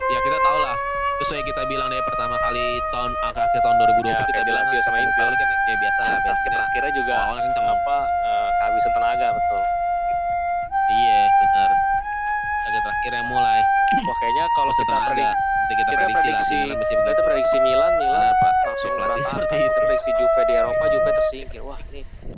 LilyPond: \new Staff \with { instrumentName = "flute" } { \time 4/4 \tempo 4 = 90 c''4 cis''4 dis''2~ | dis''4 f''4 g''2~ | g''2. f''4~ | f''1 |
g''2 gis''2 | g''4 ais''4. gis''8 g''4~ | g''4 dis''4 e''4 fis''4 | cis''4 dis''4 e''4 dis''4 | }